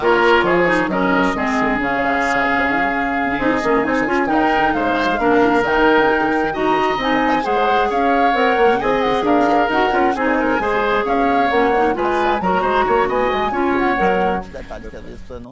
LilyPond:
<<
  \new Staff \with { instrumentName = "flute" } { \time 4/4 \tempo 4 = 133 cis''2 dis''2 | f''2.~ f''8 dis''8~ | dis''8 gis''4 g''4 f''4.~ | f''8 g''2 ais''4 gis''8~ |
gis''8 fis''4 f''4 fis''4 gis''8 | fis''8 f''4 fis''4 gis''4.~ | gis''8 f''4 fis''4 gis''4 ais''8~ | ais''4 gis''4. fis''4. | }
  \new Staff \with { instrumentName = "oboe" } { \time 4/4 ais'4 gis'4 ais'4 gis'4~ | gis'1~ | gis'4. ais'4 c''4 ais'8~ | ais'2~ ais'8 dis''4.~ |
dis''8 c''4 cis''2 dis''8~ | dis''8 ais'2 gis'8 ais'8 c''8~ | c''8 cis''2 b'4 ais'8 | c''8 cis''8 dis''4 cis''2 | }
  \new Staff \with { instrumentName = "clarinet" } { \time 4/4 f'4. dis'8 cis'4 c'4 | cis'2.~ cis'8 dis'8 | cis'8 dis'8 f'8 dis'2 d'8~ | d'8 dis'2 fis'4 dis'8~ |
dis'8 gis'2 ais'4 gis'8~ | gis'4. fis'8 f'8 dis'4 gis'8~ | gis'4. cis'8 dis'8 f'4 fis'8~ | fis'2 f'4 ais'4 | }
  \new Staff \with { instrumentName = "bassoon" } { \time 4/4 ais4 f4 fis4 gis4 | cis2.~ cis8 c'8 | ais8 c'8 cis'8 dis'4 gis4 ais8~ | ais8 dis2 dis'4 c'8~ |
c'8 gis4 cis'4 c'8 ais8 c'8~ | c'8 d'4 dis'8 cis'8 c'4 gis8~ | gis8 cis'4 ais4 gis4 fis8 | gis8 ais8 b8 gis8 cis'4 fis4 | }
>>